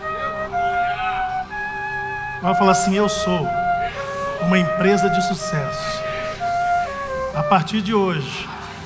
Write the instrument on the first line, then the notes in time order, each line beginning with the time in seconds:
flute
0.00 D#5
0.51 F5
0.95 F#5
1.49 G#5
2.42 F5
2.92 D#5
3.42 F5
3.94 C#5
4.38 D#5
4.85 F5
5.38 D#5
6.38 F5
6.85 C#5
7.07 C5
7.32 D5